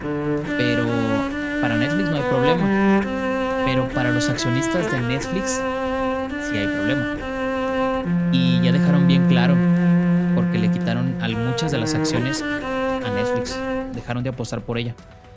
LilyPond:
\new Staff \with { instrumentName = "cello" } { \time 4/4 \tempo 4 = 138 d4 d'4 cis'4 d'4~ | d'4 b4 g4 c'4~ | c'4 d'4 e'4 a16 f'16 ais8 | c'2~ c'8 d'4.~ |
d'8 c'2 f4.~ | f1~ | f2 ais4 dis4 | dis'8 d'8 c'4 b4 c'4 | }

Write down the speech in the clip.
Pero para Netflix no hay problema. Pero para los accionistas de Netflix sí hay problema. Y ya dejaron bien claro. Porque le quitaron muchas de las acciones a Netflix. Dejaron de apostar por ella.